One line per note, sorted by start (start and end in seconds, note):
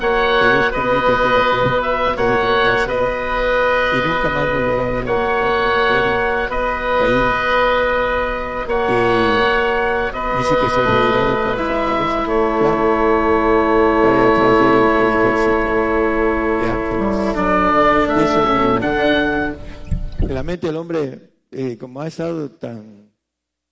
0.00 0.72 A#3
0.00 11.57 F#4
0.00 0.70 C#5
0.00 0.72 F#5
0.70 2.16 B3
0.70 2.15 B4
0.70 1.81 D#5
1.81 2.17 E5
2.16 2.87 A#3
2.16 2.87 C#5
2.16 2.88 F#5
2.87 5.04 B3
2.87 5.03 B4
2.87 5.05 D#5
5.05 6.48 A#3
5.05 6.49 C#5
5.05 6.51 F#5
6.48 8.65 B3
6.48 8.66 B4
6.48 8.68 D#5
8.66 10.10 A#3
8.66 10.12 C#5
8.66 10.13 F#5
10.12 10.83 B3
10.12 12.26 B4
10.12 11.56 D#5
10.83 11.56 A3
11.56 12.25 G#3
11.56 17.34 E4
11.56 12.28 E5
12.25 16.95 A3
12.25 19.49 A4
12.25 17.34 C#5
16.98 17.34 G3
17.34 17.72 F#3
17.34 18.43 D4
17.34 18.08 D5
17.72 18.06 D3
18.06 18.78 A3
18.06 18.80 E5
18.45 18.80 C#4
18.80 19.53 D3
18.80 19.52 D4
18.80 19.53 F#5